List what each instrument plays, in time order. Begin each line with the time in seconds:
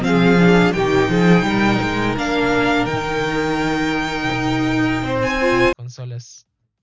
0.00 cello F3, viola C4, violin F5
0.06 violin G#4
0.39 viola D4
0.72 cello D#3, viola D#4, violin G4 G5
1.08 cello F3, violin G#4
1.42 cello G3, violin A#4
1.81 cello G#3
2.16 cello A#3, viola D4, violin F5
2.85 cello D#3, viola D#4, violin G5
4.32 cello D#4
5.02 cello C4, violin C5
5.21 violin G#5
5.41 viola F4